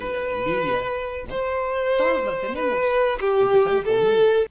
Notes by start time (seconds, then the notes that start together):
0.00 B4
1.29 C5
2.55 B4
3.20 G4
3.84 A4